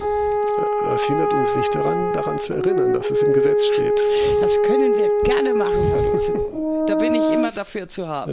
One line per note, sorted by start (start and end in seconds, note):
0.00 2.49 G#4
2.51 3.00 F#4
3.00 6.50 G#4
6.53 7.49 D#4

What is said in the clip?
das hindert uns nicht daran, daran zu erinnern, dass es im Gesetz steht. Das können wir gerne machen, Herr Rosenow. Da bin ich immer dafür zu haben.